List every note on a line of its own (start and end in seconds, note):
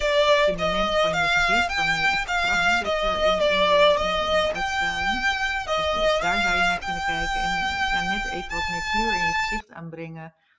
0.00 0.55 D5
0.58 1.13 D#5
1.13 1.68 F5
1.68 2.25 G5
2.27 2.84 F5
2.84 3.40 D#5
3.40 3.96 D5
3.96 4.53 D#5
4.55 5.67 G5
5.67 6.21 D#5
6.21 6.78 F5
6.81 8.49 G5
8.49 9.60 A5